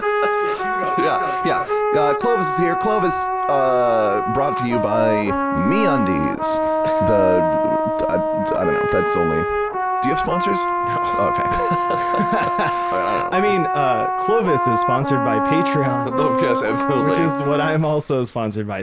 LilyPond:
\new Staff \with { instrumentName = "trombone" } { \time 4/4 \tempo 4 = 108 gis'4 fis'2 gis'4 | fis'1~ | fis'8 dis'4 cis'2 dis'8~ | dis'2.~ dis'8 gis'8~ |
gis'4. fis'4 f'4.~ | f'1 | fis'2 f'4 cis'4~ | cis'4 c'4 cis'2 | }